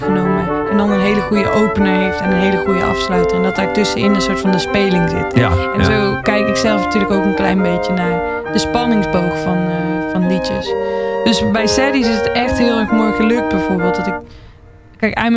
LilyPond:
<<
  \new Staff \with { instrumentName = "trumpet" } { \time 4/4 \tempo 4 = 135 a'2 d''4 e''4 | fis''4 g''4 e''4 f''4~ | f''4 e''4 g''4. f''8 | e''8 f''8 g''4 dis''4 f''4 |
g''4 f''2 g''4~ | g''2. gis''4 | ais''2 gis''4 g''4 | gis''4 f''4 g''4 f''4 | }
  \new Staff \with { instrumentName = "horn" } { \time 4/4 fis'8 g'8 a'4 b'4 a'4~ | a'4 g'2 a'4 | g'1~ | g'2 c''4. ais'8~ |
ais'4 c''4 ais'2~ | ais'2. c''4 | cis''2 c''4 cis''4 | c''4 ais'2. | }
  \new Staff \with { instrumentName = "trombone" } { \time 4/4 d'8 e'8 fis'8 e'8 fis'4 e'4 | d'2 c'2 | d'4 c'4 d'8 c'8 d'4 | c'2 g'4 f'4 |
dis'8 d'8 dis'4 d'4 dis'4~ | dis'1 | ais2 dis'4 ais'4 | dis'4 f'4 dis'4 d'4 | }
  \new Staff \with { instrumentName = "tuba" } { \time 4/4 d4 d'8 cis'8 b4 cis'4 | d'4 b4 c'4 a4 | b4 c'4 b2 | c'4 c4 c'4 d'4 |
dis'4 gis4 ais4 dis4~ | dis2 dis'4 c'4 | g2 gis4 ais4 | c'4 d'4 dis'4 ais4 | }
>>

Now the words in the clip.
genomen. En dan een hele goede opener heeft en een hele goede afsluiter. En dat daar tussenin een soort van de speling zit. Ja. En ja. zo kijk ik zelf natuurlijk ook een klein beetje naar de spanningsboog van, eh, van liedjes. Dus bij Sadie's is het echt heel erg mooi gelukt bijvoorbeeld. Dat ik, kijk, I'm